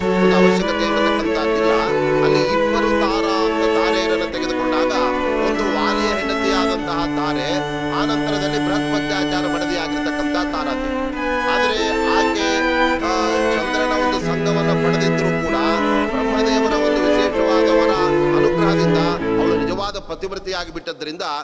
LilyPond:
<<
  \new Staff \with { instrumentName = "violin" } { \time 4/4 \tempo 4 = 97 cis''4 d''4 cis''4 b'4~ | b'4 cis''2 b'4~ | b'4 e''2 fis''4~ | fis''1~ |
fis''2 gis''4 a''4 | g''4 fis''2 e''4~ | e''2. d''4 | c''4 b'2 a'4 | }
  \new Staff \with { instrumentName = "violin" } { \time 4/4 a'4 b'4 a'2 | b'4 a'2 fis'4~ | fis'4 b'4 a'2~ | a'1~ |
a'2 b'4 a'4 | b'4 c''4 b'4 gis'4~ | gis'4 b'4 a'4. gis'8 | a'2 gis'4 e'4 | }
  \new Staff \with { instrumentName = "viola" } { \time 4/4 fis'4 e'2 fis'4 | e'2. dis'4 | d'2 cis'4 d'4~ | d'1~ |
d'2. e'4~ | e'2 dis'4 b4~ | b4 e'8 d'8 c'4 d'4 | e'4 f'4 e'8 d'8 cis'4 | }
  \new Staff \with { instrumentName = "cello" } { \time 4/4 fis4 gis4 a4 d4 | gis4 a2 b4~ | b8 a8 gis4 a4 d4~ | d1 |
d'4 c'4 b4 c'4 | b4 a4 b4 e4~ | e4 gis4 a4 b4 | a4 d4 e4 a,4 | }
>>